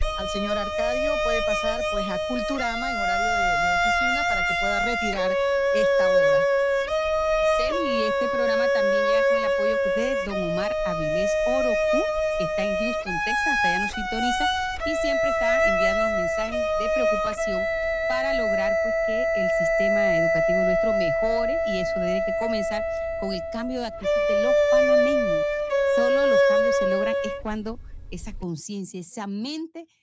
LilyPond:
\new Staff \with { instrumentName = "violin" } { \time 4/4 \tempo 4 = 70 dis''2. f''4~ | f''2 cis''2 | dis''4 cis''2. | dis''2.~ dis''16 gis''8.~ |
gis''16 fis''4 e''2 dis''8.~ | dis''16 e''2.~ e''8.~ | e''1 | d''2 cis''2 | }